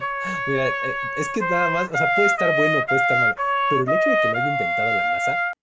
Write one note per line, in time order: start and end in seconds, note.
0.00 1.40 C#5
1.40 1.88 C5
1.93 2.37 F5
2.37 2.85 D#5
2.87 3.35 F5
3.37 3.85 C#5
3.87 4.33 D#5
4.33 5.53 F5